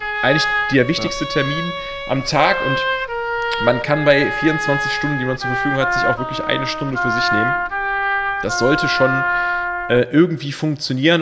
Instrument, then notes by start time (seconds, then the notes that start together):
oboe
0.00 G#4
0.76 C#5
2.33 C5
3.08 A#4
3.85 G#4
5.40 G4
5.78 F4
6.15 D#4
6.93 F4
7.69 G4
8.47 F4